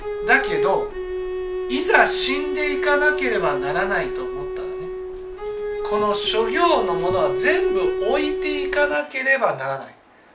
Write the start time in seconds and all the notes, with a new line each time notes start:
0.00 G#4
0.91 F#4
5.37 G#4
6.26 F#4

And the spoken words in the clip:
だけどいざ死んでいかなければならないと思ったらねこの諸行のものは全部置いていかなければならない